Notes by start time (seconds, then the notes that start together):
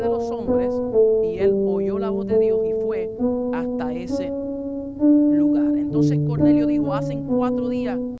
0.00 A#3
0.47 B3
0.92 A3
1.39 G3
2.29 A3
3.19 B3
4.09 C#4
4.99 D4
5.90 D3
6.39 D4
6.83 C#4
7.28 B3